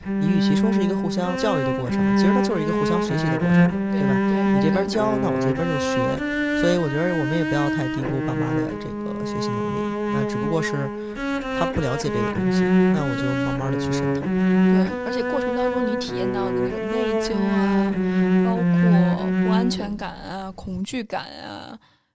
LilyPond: \new Staff \with { instrumentName = "cello" } { \time 4/4 \tempo 4 = 97 g2 c'4 g4 | gis4 dis8 f8 g2 | c4 c'4 d'4 dis'4~ | dis'4 dis4 gis2~ |
gis2 cis'8 c'8 ais8 gis8 | fis4 cis'4 cis4 fis4 | b2 b,4 a4 | g4 fis4 f4 fis4 | }